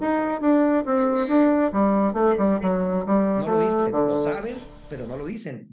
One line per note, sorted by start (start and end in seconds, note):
0.00 0.40 D#4
0.40 0.84 D4
0.85 1.27 C4
1.27 1.71 D4
1.72 2.13 G3
2.13 2.35 A3
2.37 2.59 G3
2.62 3.05 F#3
3.06 3.45 G3
3.45 3.89 A3
3.91 4.35 D3